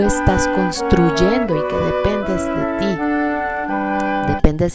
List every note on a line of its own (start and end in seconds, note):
0.00 0.74 B3
0.00 0.73 D4
0.00 0.73 B4
0.00 0.73 G5
0.73 1.47 A#3
0.73 1.47 C#4
0.73 1.46 C#5
0.73 1.10 F#5
1.12 1.49 E5
1.46 2.20 B3
1.46 2.21 F#4
1.46 2.56 B4
1.46 2.21 D5
2.21 2.94 C#4
2.21 2.93 E4
2.21 2.95 E5
2.59 3.68 A4
2.93 4.40 D4
2.93 3.67 D4
2.93 3.67 F#5
3.67 4.40 G3
3.67 4.40 B4
3.67 4.40 G5